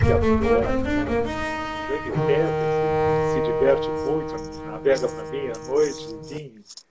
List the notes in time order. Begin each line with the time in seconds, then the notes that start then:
0.01 A#3
0.21 A3
0.42 A#3
0.64 C4
0.85 D4
1.07 A#3
1.25 D#4
2.15 D#3